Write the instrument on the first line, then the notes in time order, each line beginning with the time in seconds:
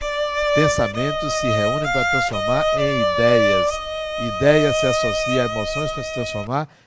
violin
0.01 D5
0.94 D#5
1.83 F5
2.32 D#5
2.78 D5
3.69 D#5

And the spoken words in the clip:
Pensamentos se reúnem para transformar em ideias. Ideias se associam a emoções para se transformar